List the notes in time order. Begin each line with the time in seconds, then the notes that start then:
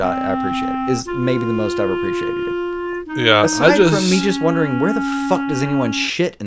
0.01 C4
1.05 F4
3.06 D#4
4.08 C#4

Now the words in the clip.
I, I appreciate it. Is maybe the most I've appreciated him. Yeah, Aside I just from me just wondering where the fuck does anyone shit in